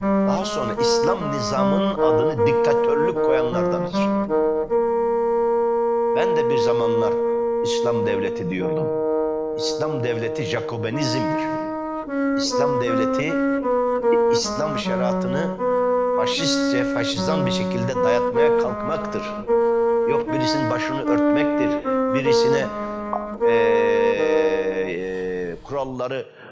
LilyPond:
\new Staff \with { instrumentName = "bassoon" } { \time 4/4 \tempo 4 = 77 g8 gis8 ais8 gis8 g8 dis8 ais4 | dis8 f8 g8 dis8 ais2~ | ais2. dis4~ | dis2 dis'4. cis'8 |
b8 c'8 cis'8 b8 ais8 gis8 fis4 | b4 cis'4 fis4 b8 ais8 | gis4 ais4 dis'4 d'4 | c'8 ais8 gis4 ais4 dis4 | }